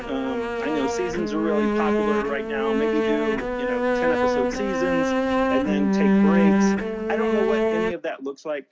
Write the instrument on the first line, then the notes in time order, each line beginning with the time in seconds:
cello
0.00 A#3
1.15 G#3
2.25 A3
3.40 B3
4.54 C4
5.64 G3
6.79 A3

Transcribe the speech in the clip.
Um, I know seasons are really popular right now. Maybe do you know ten episode seasons and then take breaks. I don't know what any of that looks like.